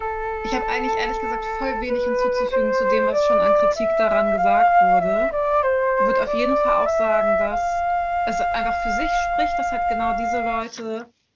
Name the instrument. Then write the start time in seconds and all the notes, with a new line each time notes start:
flute
0.00 A4
1.87 B4
2.51 C5
3.11 D5
3.75 E5
4.38 F5
5.00 E5
5.32 D5
5.62 C5
6.26 D5
6.85 E5
7.50 F5